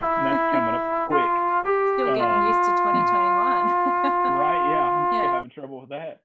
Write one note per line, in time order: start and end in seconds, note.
0.01 1.10 E4
1.11 1.64 F4
1.64 2.19 G4
2.19 5.43 F4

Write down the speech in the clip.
and that's coming up quick. Still getting um, used to 2021. right? Yeah, I'm yeah. still having trouble with that.